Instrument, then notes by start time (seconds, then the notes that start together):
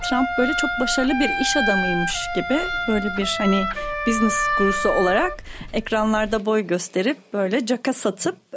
oboe
0.00 F5
1.07 G5
2.14 F5
3.20 E5
3.75 D5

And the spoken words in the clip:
Trump böyle çok başarılı bir iş adamıymış gibi böyle bir hani business gurusu olarak ekranlarda boy gösterip böyle caka satıp